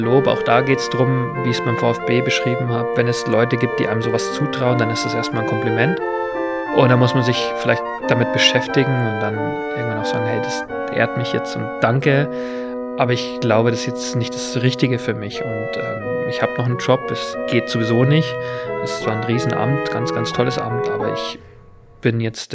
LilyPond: <<
  \new Staff \with { instrumentName = "trumpet" } { \time 4/4 \tempo 4 = 90 d''2 c''4 f''4 | d''2. f''4 | g''4 a''2 g''8 a''16 ais''16 | a''4 g''4 fis''4 g''4 |
fis''2 dis''2~ | dis''2. e''4 | dis''4 cis''4 dis''2 | e''4 dis''4 cis''4 b'8 cis''8 | }
  \new Staff \with { instrumentName = "horn" } { \time 4/4 ais'2 a'8 ais'8 c''4 | ais'2.~ ais'8 a'8 | g'4 c''4 d''2 | c''4 ais'8 a'4. b'4 |
cis''2 b'2~ | b'2. cis''4 | b'4 ais'8 cis''4 b'4.~ | b'8 ais'8 b'4. ais'8 gis'8 cis''8 | }
  \new Staff \with { instrumentName = "trombone" } { \time 4/4 g'4 f'2.~ | f'2 g'4 f'4 | c''8 ais'8 a'8 g'8 f'2 | dis'4 e'4 d'2 |
cis'2 fis'2~ | fis'1~ | fis'1 | e'8 fis'8 gis'4. fis'4 e'8 | }
  \new Staff \with { instrumentName = "tuba" } { \time 4/4 g8 a8 ais4 f4 a4 | ais4. a8 g8 c'8 d'4 | e'4 f'8 e'8 d'8 c'8 ais4 | c'4 cis'4 d'4 b4 |
ais2 b2~ | b2. ais4 | b4 fis8 ais8 b4 b,4 | gis8 fis8 e8 dis8 e8 fis8 gis8 ais8 | }
>>